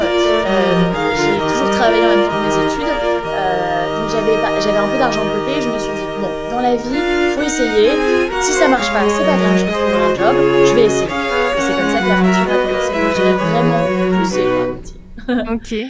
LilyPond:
<<
  \new Staff \with { instrumentName = "violin" } { \time 4/4 \tempo 4 = 130 d''4 dis''4 f''4 dis''4 | d''4 dis''4 d''4 dis''4~ | dis''1~ | dis''2. f''4 |
fis''4 gis''4 fis''4 f''8 dis''8~ | dis''2 cis''4. dis''8 | f''4 fis''4. e''8 dis''4 | e''8 dis''8 cis''2 b'4 | }
  \new Staff \with { instrumentName = "violin" } { \time 4/4 ais'1~ | ais'1~ | ais'1~ | ais'1~ |
ais'4 gis'4 ais'8 c''8 cis''4~ | cis''4 c''4 gis'2 | cis''2 b'8 ais'8 b'4~ | b'2~ b'8 ais'8 fis'4 | }
  \new Staff \with { instrumentName = "viola" } { \time 4/4 f'4 g'4 gis'8 f'8 g'4 | f'4 g'4 gis'8 f'8 g'4~ | g'1~ | g'2. f'4 |
dis'4. f'8 fis'4 gis'4 | ais'4 gis'8 fis'8 f'4. fis'8 | gis'4 cis'4 fis'2 | e'8 fis'8 gis'4 fis'8. e'16 dis'4 | }
  \new Staff \with { instrumentName = "cello" } { \time 4/4 ais8 a8 g8 f8 dis8 d8 dis8 g8 | ais4 dis4 ais4 dis4~ | dis1~ | dis2. d'4 |
dis'4 c'4 ais4 gis4 | fis4 gis4 cis2 | cis'8 b8 ais8 gis8 fis4 b8 ais8 | gis8 fis8 e4 fis4 b,4 | }
>>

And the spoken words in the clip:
Euh, euh, j'ai toujours travaillé en même temps que mes études. Euh, donc, j'avais, j'avais un peu d'argent de côté. Je me suis dit, bon, dans la vie, faut essayer. Si ça marche pas, c'est pas grave, je retrouverai un job. Je vais essayer. Et c'est comme ça que l'aventure a commencé. Donc, j'irai vraiment poussée par Gauthier. ok.